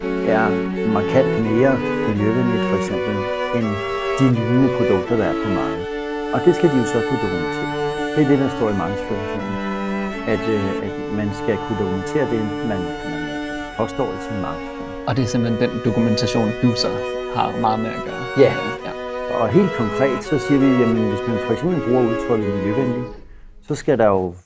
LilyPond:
<<
  \new Staff \with { instrumentName = "violin" } { \time 4/4 \tempo 4 = 83 fis'4 a'4 b'4 cis''4 | d''4 e''4 d''4 e''4 | fis''1~ | fis''4 e''2 fis''4~ |
fis''1~ | fis''4 dis''2.~ | dis''8 e''8 fis''4 dis''4 e''4 | fis''8 e''8 dis''4 cis''4 b'4 | }
  \new Staff \with { instrumentName = "violin" } { \time 4/4 cis'4 fis'4. gis'8 ais'4 | b'4 cis''4 b'4 a'4~ | a'1 | b'2 a'2~ |
a'2. cis''4~ | cis''4 b'2.~ | b'4 cis''4 b'2 | cis''4 b'4 gis'2 | }
  \new Staff \with { instrumentName = "viola" } { \time 4/4 a4 cis'4 b4 fis'4~ | fis'4 g'4 fis'4 e'4 | d'1~ | d'2 cis'4 d'4~ |
d'2. cis'4~ | cis'4 fis'2.~ | fis'2. gis'4 | fis'2 e'4 dis'4 | }
  \new Staff \with { instrumentName = "cello" } { \time 4/4 fis4. e8 d4 fis4 | b4 ais4 b4 cis'4 | d'2 d4 d'8 cis'8 | b8 a8 g4 a4 d4~ |
d2 d'4 ais4~ | ais4 b2.~ | b4 ais4 b4 ais8 gis8 | ais4 b4 cis'4 gis4 | }
>>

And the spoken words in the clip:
er markant mere miljøvenligt, for eksempel, end de lignende produkter, der er på markedet. Og det skal de jo så kunne dokumentere. Det er det, der står i markedsføringsloven. At, øh, at man skal kunne dokumentere det, man, man øh, påstår i sin markedsføring. Og det er simpelthen den dokumentation, du så har meget med at gøre? Ja. Øh, ja. Og helt konkret, så siger vi, jamen hvis man for eksempel bruger udtrykket miljøvenlig, så skal der jo